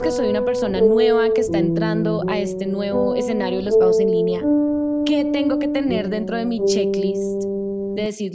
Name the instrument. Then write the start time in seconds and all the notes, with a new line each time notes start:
tuba
0.00 B3
0.75 A3
1.48 E3
2.20 F#3
2.91 B3
3.69 A3
4.40 D4
5.88 F#3
6.57 G3